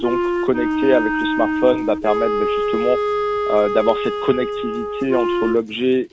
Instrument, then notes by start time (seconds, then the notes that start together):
clarinet
0.00 F4
0.50 D#4
2.01 G#4
5.07 F4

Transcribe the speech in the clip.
donc connecté avec le smartphone va permettre ben, justement euh, d'avoir cette connectivité entre l'objet